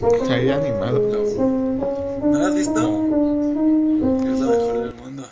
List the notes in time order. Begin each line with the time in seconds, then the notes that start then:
0.02 A#3
0.19 C4
0.46 C#4
0.89 G#3
1.37 C4
1.78 C#4
2.21 D4
2.65 D#4
3.10 D4
3.55 D#4
4.02 C4
4.45 A#3